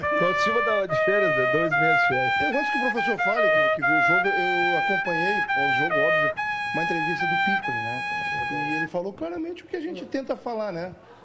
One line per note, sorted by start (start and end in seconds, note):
0.02 0.86 D5
0.88 1.70 D#5
1.70 2.11 F5
2.11 2.52 G5
2.52 2.94 G#5
2.96 3.17 G5
3.17 3.35 F5
3.35 3.78 D#5
3.81 4.23 F5
4.23 5.04 G5
5.04 5.47 G#5
5.48 5.89 G5
5.89 6.32 D#5
6.36 7.18 G#5
7.18 7.61 G5
7.62 8.89 G#5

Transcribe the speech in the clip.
Claudio Silva dá de férias, né? Dois meses de férias. Eu, antes que o professor fale, que, que viu o jogo, eu acompanhei, pós-jogo, óbvio, uma entrevista do Piccoli, né? E ele falou claramente o que a gente tenta falar, né?